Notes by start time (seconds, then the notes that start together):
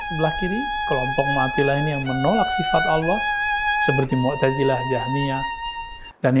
0.00 G#5
2.05 F#5
3.02 G#5
4.09 A#5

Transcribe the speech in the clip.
sebelah kiri, kelompok Mu'attilah ini yang menolak sifat Allah seperti Mu'tazilah, Jahmiyah. Dan